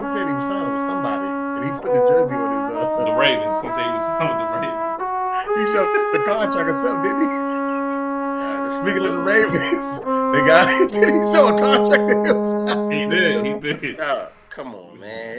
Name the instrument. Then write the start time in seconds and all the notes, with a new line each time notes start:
trombone
0.00 C#4
1.83 B3
2.28 C#4
2.73 D#4
3.65 E4
4.98 F#4
5.46 G#4
6.37 C#4
10.01 C4
10.89 G#3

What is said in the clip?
He said he was signing with somebody, and he put the jersey on his. uh The Ravens. He said he was signed with the Ravens. He showed the contract or something, didn't he? God, Speaking of the Ravens, they got did he show a contract to him? He did. He did. Come on, man.